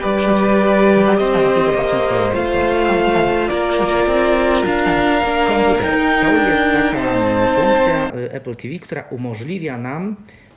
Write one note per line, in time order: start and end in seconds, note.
0.00 1.19 G3
0.00 2.31 G4
0.00 1.15 B4
0.00 1.17 D5
1.17 1.73 C4
1.17 3.49 C5
1.17 2.33 D#5
1.73 2.31 A#3
2.32 3.49 A3
2.32 5.21 F4
2.32 3.48 F5
3.48 4.06 A#3
3.48 6.95 A#4
3.48 4.63 D5
4.06 4.64 C4
4.65 5.22 D4
4.65 5.81 F5
5.22 5.80 A#3
5.22 5.81 D4
5.81 6.35 D#4
5.81 8.10 D#4
5.81 6.95 G5
6.35 6.92 D4
6.94 8.09 C4
6.94 8.10 C5
6.94 8.10 A5